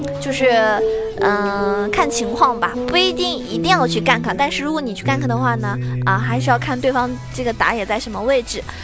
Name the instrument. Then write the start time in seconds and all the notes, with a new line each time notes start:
tuba
0.00 C#4
0.38 B3
0.75 A3
1.17 G3
1.56 G#3
1.96 A#3
2.73 B3
3.50 E3
4.25 F#3
5.04 B2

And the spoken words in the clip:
就是，嗯，看情况吧，不一定一定要去 gank，但是如果你去 gank 的话呢，啊，还是要看对方这个打野在什么位置。